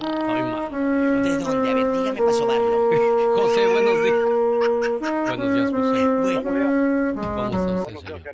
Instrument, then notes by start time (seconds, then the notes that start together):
bassoon
0.00 D#4
0.70 C#4
1.44 C4
2.17 A#3
4.99 D#4
5.37 C#4
5.71 C4
6.43 C#4
7.15 G#3
7.51 F#3